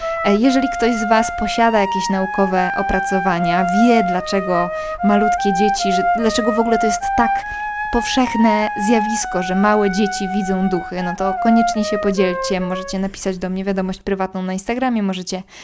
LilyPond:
\new Staff \with { instrumentName = "flute" } { \time 4/4 \tempo 4 = 148 e''4 f''2. | ais''4~ ais''16 gis''4 g''4.~ g''16~ | g''16 f''2 dis''4.~ dis''16~ | dis''16 f''4 g''4 f''4 dis''8.~ |
dis''16 f''4 g''4 gis''4.~ gis''16~ | gis''16 ais''4 gis''4. fis''4~ fis''16~ | fis''2. gis''8 fis''8 | f''4 dis''4 c''4 cis''4 | }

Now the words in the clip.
E, jeżeli ktoś z Was posiada jakieś naukowe opracowania, wie dlaczego malutkie dzieci, że, dlaczego w ogóle to jest tak powszechne zjawisko, że małe dzieci widzą duchy, no to koniecznie się podzielcie. Możecie napisać do mnie wiadomość prywatną na Instagramie, możecie